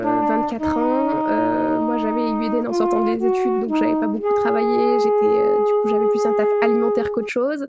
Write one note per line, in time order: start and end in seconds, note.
0.00 0.52 D4
0.55 2.64 D#4
2.65 3.16 F4
3.16 3.66 F#4
3.66 4.18 D#4
4.18 7.29 G#4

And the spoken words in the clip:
24 hein, euh, ans, moi j'avais eu Eden en sortant des études, donc j'avais pas beaucoup travaillé. J'étais, du coup, j'avais plus un taf alimentaire qu'autre chose.